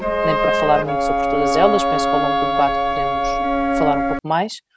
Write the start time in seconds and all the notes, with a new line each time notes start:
0.00 G#3 G#4 C5 D#5
0.82 C#3 C#5 F5
3.37 C#4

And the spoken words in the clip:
nem para falar muito sobre todas elas, penso que ao longo do debate podemos falar um pouco mais.